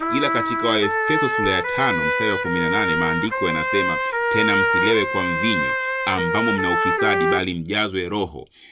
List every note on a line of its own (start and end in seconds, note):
0.00 0.81 E4
0.81 1.63 A4
1.63 2.44 B4
2.44 3.27 A#4
3.30 4.12 C5
4.12 4.92 A#4
4.92 6.16 C5
6.16 6.58 A#4
6.58 6.98 A4
6.98 7.39 G4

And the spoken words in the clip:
Ila katika Waefeso sura ya tano mstari wa kumi na nane maandiko yanasema tena, msilewe kwa mvinyo ambamo mna ufisadi, bali mjazwe Roho.